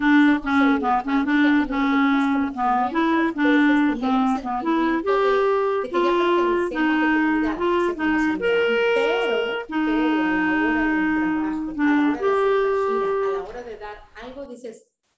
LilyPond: \new Staff \with { instrumentName = "clarinet" } { \time 4/4 \tempo 4 = 143 d'4 cis'4 b8 cis'8 d'4 | cis'2 b4 e'4 | d'4. c'4 b8 e'4 | g'2 f'2 |
dis'2 f'4 dis'4 | ais'2. dis'4~ | dis'1 | d'4 g'2. | }